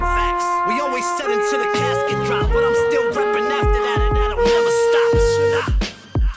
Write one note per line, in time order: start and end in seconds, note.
0.00 1.23 F4
1.23 2.48 G#4
2.50 3.12 A#4
3.14 4.36 G#4
4.36 5.61 A#4